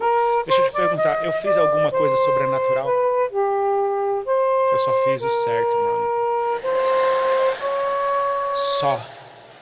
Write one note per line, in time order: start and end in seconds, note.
0.00 0.45 A#4
0.47 0.71 C5
0.72 0.96 D5
0.96 1.43 D#5
1.43 1.90 D5
1.90 2.83 C5
2.83 3.29 B4
3.29 4.24 G4
4.25 5.19 C5
5.19 6.61 A#4
6.62 7.56 C5
7.58 8.98 C#5